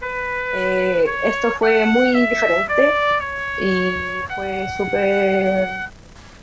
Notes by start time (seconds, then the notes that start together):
0.01 B4
1.05 C#5
1.62 F#5
2.14 E5
2.68 D5
3.20 C#5
4.29 F#5